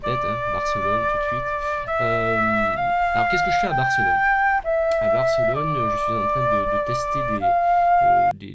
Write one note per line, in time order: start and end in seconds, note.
0.02 1.86 D5
1.86 2.76 E5
2.76 3.68 F5
3.69 4.62 G5
4.64 5.54 E5
5.54 7.39 D5
7.39 8.31 F5